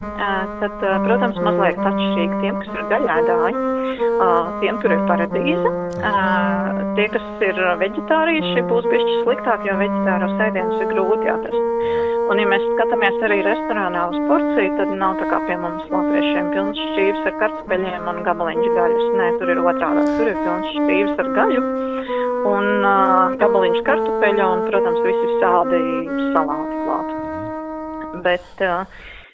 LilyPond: \new Staff \with { instrumentName = "bassoon" } { \time 4/4 \tempo 4 = 68 gis4 g8 f8 g4 gis8 ais8 | c'8 ais8 gis8 g8 f4 g4 | gis4. f8 ais8 gis8 g4 | a4 ais2 dis'4 |
d'4 dis'4 d'4 dis'4 | gis4 ais4 c'8 d'8 dis'8 d'8 | c'4 b4 c'8 ais8 a4 | ais4 c'8 cis'8 dis'2 | }